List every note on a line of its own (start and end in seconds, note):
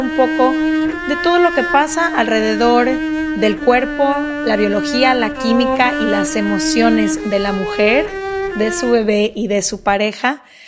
0.00 0.90 D#4
0.92 1.78 F4
1.78 3.57 D#4
3.57 5.35 D4
5.35 5.80 C4
5.82 6.26 D4
6.26 7.16 D#4
7.17 8.06 G#4
8.08 8.50 G4
8.50 8.95 F4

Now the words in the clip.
un poco de todo lo que pasa alrededor del cuerpo, la biología, la química y las emociones de la mujer, de su bebé y de su pareja